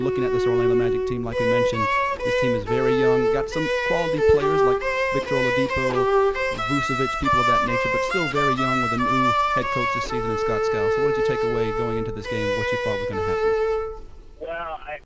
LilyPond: \new Staff \with { instrumentName = "viola" } { \time 4/4 \tempo 4 = 137 fis'2. b'4 | cis''4 b'4 a'2 | b'4. a'8 g'4 c''4 | b'4 c''8 g'4 c''8 e''4~ |
e''8 d''4 c''4 f''8 d''8 e''8~ | e''8 d''4. cis''4 a'4~ | a'1 | b'2 a'2 | }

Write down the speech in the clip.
looking at this Orlando Magic team? Like we mentioned, this team is very young, got some quality players like Victor Oladipo, Vucevic, people of that nature, but still very young with a new head coach this season in Scott Skiles. So, what did you take away going into this game? What you thought was going to happen? Well, I,